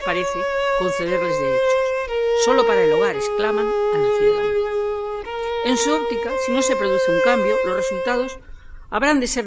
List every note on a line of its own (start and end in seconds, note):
0.00 1.05 C#5
1.06 2.07 C5
2.07 3.12 A#4
3.12 5.23 G#4
5.24 6.27 A#4
6.27 8.38 C5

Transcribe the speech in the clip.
parece concederles derechos. Solo para el hogar, exclaman, ha nacido la mujer. En su óptica, si no se produce un cambio, los resultados habrán de ser